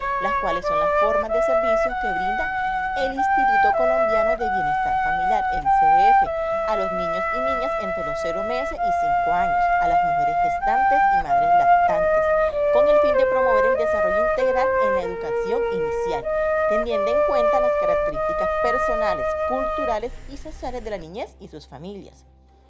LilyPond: \new Staff \with { instrumentName = "flute" } { \time 4/4 \tempo 4 = 96 cis''4 d''4 e''4 fis''4~ | fis''4 g''4 e''4 fis''4~ | fis''4 g''4 e''2~ | e''2 f''2~ |
f''4 g''4 f''4 dis''4 | d''4 c''4 dis''4 c''4 | ais'2 dis''4 d''4~ | d''4 dis''2. | }